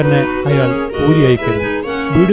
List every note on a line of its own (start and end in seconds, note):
0.00 0.46 B3
0.00 0.44 D#4
0.00 0.69 F#4
0.00 0.44 B4
0.44 0.92 A#3
0.44 0.90 C#4
0.44 0.90 C#5
0.69 0.89 G#4
0.89 1.15 G#3
0.89 1.36 F#4
0.89 1.35 A#4
0.89 1.36 D#5
1.15 1.38 F#3
1.36 1.84 G#3
1.36 1.60 E4
1.36 1.83 B4
1.36 1.58 E5
1.58 1.83 D#4
1.58 1.81 G#5
1.83 2.30 A#3
1.83 2.31 C#4
1.83 2.29 C#5
1.83 2.09 F#5
2.12 2.31 E5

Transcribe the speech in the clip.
തന്നെ അയാൾ കൂലിയായി കരുതി. വീട്